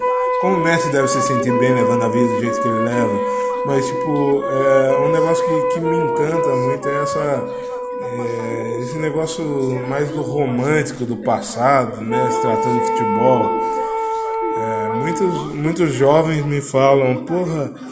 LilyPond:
\new Staff \with { instrumentName = "saxophone" } { \time 4/4 \tempo 4 = 124 b'2 cis''4 b'4~ | b'4 cis''4 b'2~ | b'4 cis''4 b'2 | ais'4 b'4 cis''4 b'4~ |
b'1~ | b'1~ | b'4 a'2.~ | a'1 | }